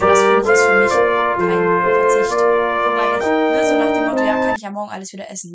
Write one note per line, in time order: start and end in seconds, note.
0.00 0.44 G3
0.00 0.42 G4
0.00 0.45 A#4
0.00 0.43 D5
0.44 0.90 A3
0.44 3.20 F4
0.44 1.14 C5
0.44 0.90 F5
0.90 1.36 A#3
0.90 1.35 D5
1.16 1.38 A#4
1.36 1.82 F3
1.36 1.82 A4
1.36 2.30 C5
1.82 2.28 A3
1.82 2.28 C5
2.28 3.20 A#3
2.28 4.12 A#4
2.28 3.20 D5
3.20 3.65 D#4
3.20 4.56 D#4
3.20 4.11 G5
3.65 4.10 D4
4.10 4.56 C4
4.10 4.56 C5
4.10 4.56 A5